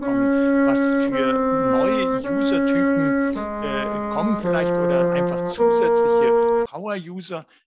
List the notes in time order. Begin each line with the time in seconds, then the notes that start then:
0.00 C#4
1.10 C4
2.22 C#4
3.35 G#3
4.42 F3
5.58 A#3